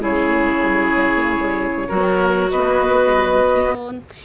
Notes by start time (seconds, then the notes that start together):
0.00 C#3 E4 G#4 C#5
1.88 F#3 F#4 A#4
2.50 B3 B4 D#5